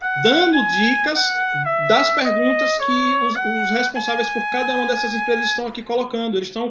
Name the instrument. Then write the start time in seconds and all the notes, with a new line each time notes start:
trumpet
0.00 F#5
0.52 G#5
1.14 F#5
1.65 E5
2.23 D#5
2.79 C#5
3.35 F#5
3.94 G#5